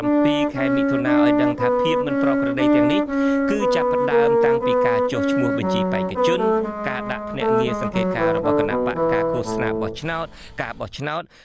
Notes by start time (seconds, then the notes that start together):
0.00 D4
0.53 C#4
1.03 D4
1.57 B3
2.04 C#4
2.57 D4
3.06 C#4
3.58 B3
4.09 A#3
4.59 B3
5.10 C#4
5.61 F#3
6.14 B3
6.37 A3
6.61 G#3
7.39 A3
7.65 G#3
7.92 F#3
8.16 E3
8.42 D3
8.67 B2
8.94 E3
9.42 A2